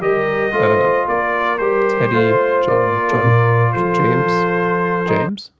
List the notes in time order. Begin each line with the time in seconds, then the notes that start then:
0.00 G3 G4 A#4 D#5
0.52 A3 F4 C5
1.08 A#3 A#4 D5
1.58 G3 G4 C5
2.12 A3 F4 C5
2.67 A#3 D5
2.93 A#4
3.07 A4
3.19 A#2 A#4
3.72 F3 A4 C5
5.07 D#4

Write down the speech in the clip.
äh, Teddy John McGill. John James. James?